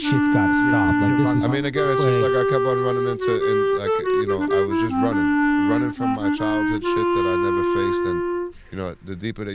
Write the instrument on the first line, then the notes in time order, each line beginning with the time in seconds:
clarinet
0.00 D4
1.73 G4
3.17 F#4
3.38 G4
3.83 A4
4.02 F#4
4.25 G4
4.37 D4
4.48 G4
4.67 E4
4.89 C4
5.09 D4
5.96 C4
6.18 D4
6.36 D#4
6.81 F4